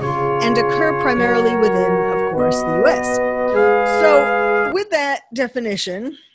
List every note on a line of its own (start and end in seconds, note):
0.00 1.16 C#3
0.00 1.17 F4
0.00 1.19 G#4
0.00 2.36 C#5
1.16 2.34 F#3
1.16 3.52 F#4
1.16 2.33 A#4
2.33 3.51 B3
2.33 4.68 B4
2.33 3.55 D#5
3.51 4.69 G#3
3.51 4.70 G#4
3.51 4.72 F5